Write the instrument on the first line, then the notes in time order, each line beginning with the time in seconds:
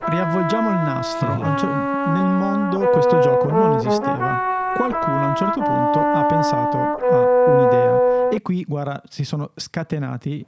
trombone
0.02 E4
1.40 C#4
2.79 B3
3.50 A3
3.84 G#3
4.00 C#4
4.20 F#4
4.92 E4
5.58 D4
6.98 B3